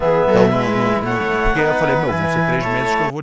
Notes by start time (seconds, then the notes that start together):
0.00 E3 B3 G#4 E5
0.27 F#3 A4
0.49 G#3 E4 B4
1.03 A3 C#5 F#5
1.56 B3 D#4 B4
2.06 E3 E4 G#5
2.60 A3 C#5 A5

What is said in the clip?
Então, não, não, não, porque eu falei, meu, vão ser três meses que eu vou